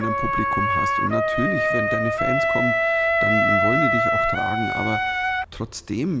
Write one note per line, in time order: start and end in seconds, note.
0.00 1.09 C#5
1.10 2.17 D#5
2.17 4.34 E5
4.34 5.43 F#5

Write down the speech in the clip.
du ein Publikum hast. Und natürlich, wenn deine Fans kommen, dann, dann wollen die dich auch tragen. Aber trotzdem,